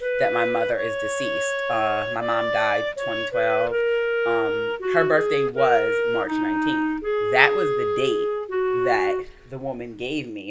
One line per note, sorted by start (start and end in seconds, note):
0.00 0.74 B4
0.75 2.20 C#5
2.20 2.94 D5
2.96 3.32 C#5
3.32 3.69 B4
3.70 4.79 A#4
4.79 5.13 F#4
5.13 5.50 G#4
5.54 6.25 A#4
6.25 6.99 D#4
7.01 8.48 G#4
8.48 9.22 F#4